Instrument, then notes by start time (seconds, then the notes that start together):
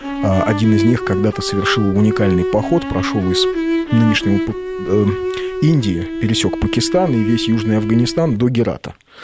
viola
0.01 C#4
0.31 D4
0.62 E4
0.96 F#4
1.31 G4
1.95 F#4
2.57 C#4
3.21 F#4
3.54 E4
3.86 D4
4.20 E4
4.49 F#4
5.80 E4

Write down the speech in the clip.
Один из них когда-то совершил уникальный поход, прошел из нынешнего э, Индии, пересек Пакистан и весь Южный Афганистан до Герата,